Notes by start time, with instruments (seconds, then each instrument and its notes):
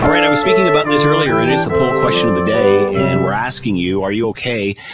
0.00 tuba D4, trombone A4, horn D5, trumpet F5
0.40 tuba A3, horn C#5, trumpet E5
0.83 tuba D3, trombone F4, horn A4, trumpet D5
1.25 tuba E3, trombone E4, horn G4, trumpet G5
1.47 trombone D4
1.68 tuba A3, trombone C4, horn A4, trumpet E5
1.90 tuba G3
2.10 tuba F3, trumpet D5
2.50 tuba G3, trombone B3, horn G4
2.93 tuba C3, trombone G3, trumpet E5